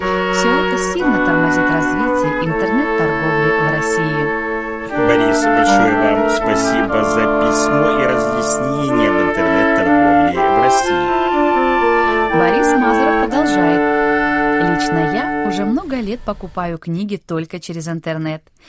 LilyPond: <<
  \new Staff \with { instrumentName = "flute" } { \time 4/4 \tempo 4 = 122 cis''2 b'2~ | b'4 cis''2.~ | cis''2 d''8 e''8 f''4 | e''2 d''2~ |
d''2. e''4 | f''4 g''4 a''2~ | a''4 g''2 fis''4~ | fis''1 | }
  \new Staff \with { instrumentName = "oboe" } { \time 4/4 ais'2 fis'2~ | fis'8 gis'8 a'2.~ | a'2 g'4 a'8 ais'8 | g'8 ais'8 a'8 g'8 f'2~ |
f'2 a'2~ | a'4 c''2 d''4~ | d''2 cis''4 a'4~ | a'1 | }
  \new Staff \with { instrumentName = "clarinet" } { \time 4/4 fis'2 d'2~ | d'4 e'2.~ | e'2 d'2~ | d'4 cis'4 a2~ |
a2 f'4 e'4 | d'4 g'4 f'2~ | f'4 e'8 d'8 e'4 d'4~ | d'1 | }
  \new Staff \with { instrumentName = "bassoon" } { \time 4/4 fis2 b,2 | b4 a2.~ | a2 ais4 a8 g8 | a4 a,4 d2~ |
d2 d'4 cis'4 | d'4 e'4 f'8 e'8 d'8 c'8 | ais8 a8 ais4 a4 d4~ | d1 | }
>>